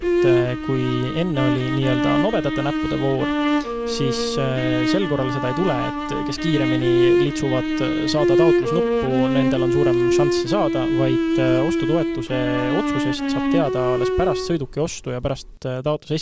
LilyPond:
\new Staff \with { instrumentName = "viola" } { \time 4/4 \tempo 4 = 132 f'4 dis'2 d'8 dis'8 | d'4 dis'2 d'4 | ais2 dis'4 d'4~ | d'2 dis'4 f'4 |
dis'2 f'4 ais4 | c'4 f'2 e'4~ | e'2. d'4~ | d'4 cis'4 fis'2 | }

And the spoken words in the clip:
et äh, kui enne oli nii-öelda nobedate näppude voor, siis äh, sel korral seda ei tule, et kes kiiremini litsuvad saada taotlusnuppu, nendel on suurem šanss see saada, vaid ostutoetuse otsusest saab teada alles pärast sõiduki ostu ja pärast taotluse